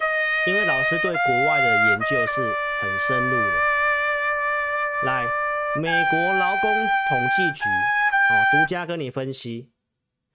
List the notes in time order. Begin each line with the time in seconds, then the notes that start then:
0.00 D#5
1.13 F5
2.00 D#5
2.26 D5
5.84 G5
7.59 G#5
8.11 G5